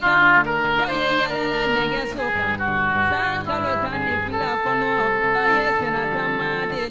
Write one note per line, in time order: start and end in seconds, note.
0.01 0.44 F4
0.45 0.87 A#4
0.87 1.29 C5
1.29 2.15 A#4
2.17 2.58 G#4
2.58 3.44 F#4
3.45 3.88 E4
3.91 4.31 G#4
4.31 6.88 A4